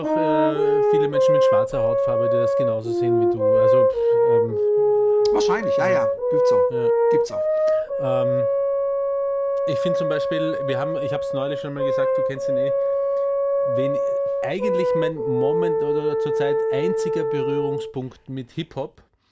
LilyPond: \new Staff \with { instrumentName = "horn" } { \time 4/4 \tempo 4 = 107 dis'4 gis'4 c''4 cis''4~ | cis''4 f'4 c''4 ais'4 | gis'2 cis''4 b'4 | ais'4 dis''4 cis''2~ |
cis''1~ | cis''4 c''4 cis''2~ | cis''2 b'4 a'4~ | a'1 | }